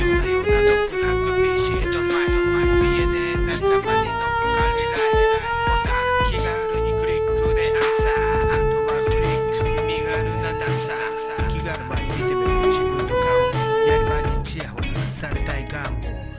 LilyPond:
\new Staff \with { instrumentName = "violin" } { \time 4/4 \tempo 4 = 133 f'8 fis'8 gis'4 fis'2 | f'1 | g'8 a'8 ais'2 a'4 | ais'4 b'4 a'2~ |
a'1~ | a'1~ | a'2. fis'4~ | fis'4 b'4 a'2 | }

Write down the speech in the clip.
ようなような独白 PC とマイ見えねえ仲間に乗っかりライボタン 気軽にクリックでアンサー。あとはフリック。身軽なダンサー。気軽前見てみる自分の顔。やり場にチヤホヤされたい願望